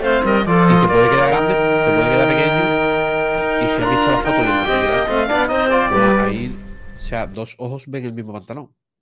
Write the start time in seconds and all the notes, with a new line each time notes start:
0.00 A3 C4 C5 F5
0.23 G3 A#4 D#5
0.46 F3 F4 A4 D5
0.66 D#5
0.87 A#3 A#4 D5
1.30 D#3 D#4 G5
3.37 D#4
3.79 D4 F4 A#5
4.23 D#4 G5
4.43 D4 F4
4.64 C4 G4 D#5
4.85 A#3
5.07 A3 C4 F5
5.27 B3 D4 D5
5.47 C4 D#4 C5 D#5
5.69 F4 D5
5.90 G3 G4 B4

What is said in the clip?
y te puede quedar grande, te puede quedar pequeño y si has visto la foto y el material, no hay, o sea, dos ojos ven el mismo pantalón,